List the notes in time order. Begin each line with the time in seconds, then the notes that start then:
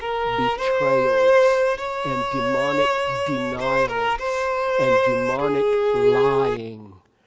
0.00 A#4
0.58 C5
1.77 C#5
3.59 C5
3.88 A#4
4.18 C5
5.38 G#4